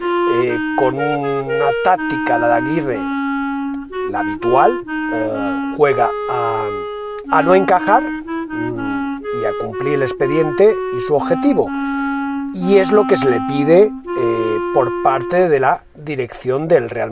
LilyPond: \new Staff \with { instrumentName = "clarinet" } { \time 4/4 \tempo 4 = 124 f'4 dis'4 ais'8 gis'8 ais'4 | dis'2 cis'2 | fis'8 dis'8 f'4 dis'4 cis'4 | gis'2. cis'4 |
dis'4 e'8 dis'8 cis'4 gis'4 | fis'4 f'4 fis'4 c'4 | cis'2 c'2~ | c'4 f'2. | }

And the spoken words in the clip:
eh, con una táctica, la de Aguirre, la habitual, eh, juega a, a, no encajar mmm, y a cumplir el expediente y su objetivo. Y es lo que se le pide eh, por parte de la dirección del Real